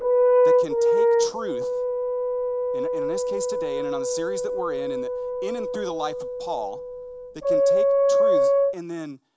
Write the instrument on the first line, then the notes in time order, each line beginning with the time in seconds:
horn
0.00 B4
0.68 A#4
1.32 B4
7.41 C#5